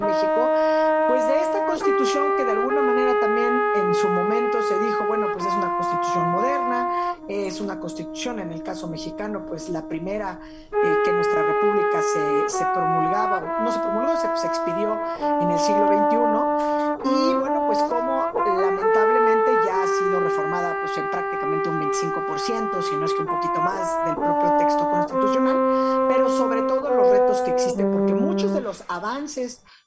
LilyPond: \new Staff \with { instrumentName = "trombone" } { \time 4/4 \tempo 4 = 67 dis'2 g'4 gis'4~ | gis'2 f'2 | dis'1 | gis'2 fis'4 e'4~ |
e'4 d'2 c'8 d'8 | e'8 f'16 g'16 a'4 g'2~ | g'2 f'8 e'8 d'4 | c'2 b4 g4 | }